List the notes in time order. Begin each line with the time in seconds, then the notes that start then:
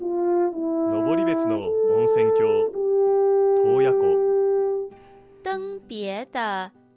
0.00 F4
0.52 E4
1.63 A4
2.73 G4